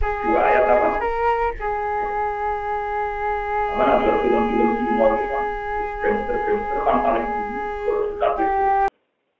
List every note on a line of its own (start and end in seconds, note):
0.01 1.00 G#4
1.00 1.52 A#4
1.59 8.36 G#4
8.36 8.88 G4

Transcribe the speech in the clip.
dua ayat apa? Sama ada film-film di kan gangster-gangster kan paling dulu kalau kita itu.